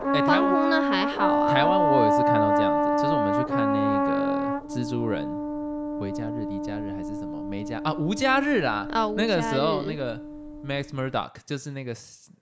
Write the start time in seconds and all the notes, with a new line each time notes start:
0.00 C#4
1.19 D4
3.47 C#4
4.62 D4